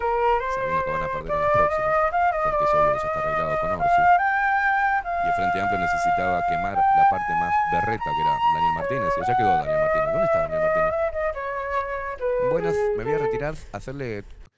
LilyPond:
\new Staff \with { instrumentName = "flute" } { \time 4/4 \tempo 4 = 143 ais'4 c''2 d''4 | dis''4 f''8 dis''8 d''4 dis''4~ | dis''4 f''4 g''2 | f''1 |
g''4 gis''2 ais''4~ | ais''4 cis''4 fis''4 dis''4 | e''4 dis''4 e''8 dis''8 cis''4~ | cis''4 b'4 gis'4 a'4 | }